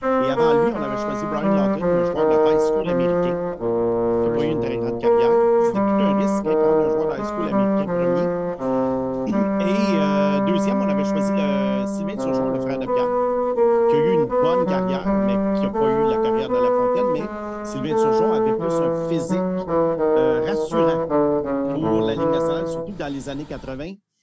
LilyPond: \new Staff \with { instrumentName = "bassoon" } { \time 4/4 \tempo 4 = 84 c'8 ais8 gis4 g8 f8 dis4 | f4 ais,2 ais4 | g4 dis4 gis8 g8 f4 | c4 g2.~ |
g4 c4 b4 ais4 | b8 fis8 g4 a4 b4 | gis4 a4 e4 fis8 e8 | dis4 e8 d8 cis8 a,8 e4 | }